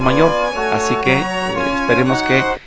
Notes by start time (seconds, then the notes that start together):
0.00 B3 F4 D5 G#5
0.52 A3 F#4 C#5
1.04 F#3 A#5
1.54 C#4 F4 G#5
2.05 D#4 F#4 F#5
2.32 C5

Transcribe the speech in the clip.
mayor. Así que eh, esperemos que